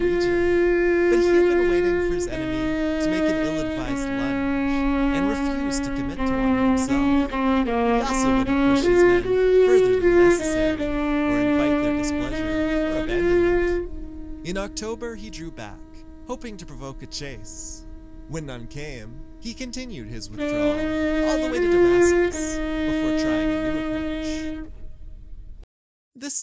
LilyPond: \new Staff \with { instrumentName = "viola" } { \time 4/4 \tempo 4 = 78 f'2. dis'4~ | dis'4 cis'2. | c'4 cis'8 c'8 ais8 c'8 cis'8 f'8 | fis'4 f'8 dis'8 d'2 |
dis'4 f'4 dis'2~ | dis'1~ | dis'2~ dis'8 d'8 dis'4 | f'4 dis'2. | }